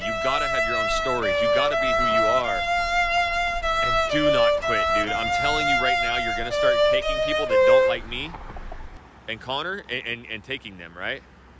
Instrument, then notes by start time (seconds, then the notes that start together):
violin
0.00 E5
1.22 D5
1.70 E5
2.43 F5
3.62 E5
4.09 D5
4.62 E5
5.06 F5
6.50 D5
7.02 D#5
7.49 C5